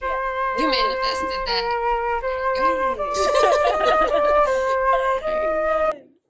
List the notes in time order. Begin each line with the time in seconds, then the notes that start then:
0.01 C5
1.46 A#4
2.22 C5
2.97 D5
3.70 D#5
4.09 D5
4.46 C5
5.20 D#5